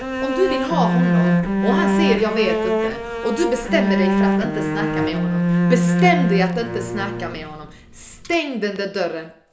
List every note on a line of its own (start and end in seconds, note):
0.00 0.70 C4
0.70 1.43 F3
1.45 2.19 G3
2.19 2.91 A3
2.91 3.64 A#3
3.68 4.41 G3
4.43 5.13 D#3
5.13 6.59 F3
6.59 7.32 A#2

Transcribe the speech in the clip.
Om du vill ha honom och han säger jag vet inte och du bestämmer dig för att inte snacka med honom. Bestäm dig att inte snacka med honom. Stäng den där dörren.